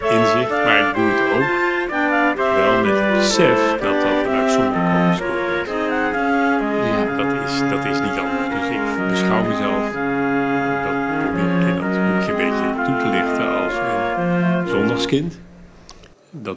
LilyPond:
<<
  \new Staff \with { instrumentName = "clarinet" } { \time 4/4 \tempo 4 = 127 e''4 f''4 g''4 a''4 | g''8 f''8 e''4 d''4 c''4 | d''4 e''4 dis''4 cis''4 | dis''8 fis''8 f''4 dis''4 f''4~ |
f''2. dis''4~ | dis''4 f''2. | cis''4 dis''2 f''4 | dis''4 cis''4 c''4 ais'4 | }
  \new Staff \with { instrumentName = "trumpet" } { \time 4/4 cis''4 d''4 c''2 | d''4 c''4 b'4 a'4 | g'2 a'4 ais'4 | gis'1~ |
gis'2 ais'2 | gis'1~ | gis'4 ais'4 gis'8 fis'8 f'4~ | f'1 | }
  \new Staff \with { instrumentName = "clarinet" } { \time 4/4 a'2 g'4 f'4 | d'4 g'4. f'8 e'4 | d'4 c'2 f'4 | dis'4 cis'4. c'8 cis'4~ |
cis'1 | c'4 cis'2.~ | cis'2 c'2~ | c'4 ais4. a8 cis'4 | }
  \new Staff \with { instrumentName = "cello" } { \time 4/4 a4 d'4 e'4 f'4 | b4 c'4 g4 a4 | b4 c'4 f4 ais4 | c'4 cis'4 gis4 cis4~ |
cis4 cis'8 c'8 ais8 gis8 fis4 | gis4 cis2~ cis8 dis8 | f4 fis4 gis4 a4~ | a4 ais4 f4 ais,4 | }
>>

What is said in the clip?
inzicht. Maar ik doe het ook wel met het besef dat dat een uitzonderlijk hoge score is. Ja. Dat is, dat is niet anders. Dus ik beschouw mezelf, ook dat probeer ik in dat boekje een beetje toe te lichten, als een zondagskind. Dat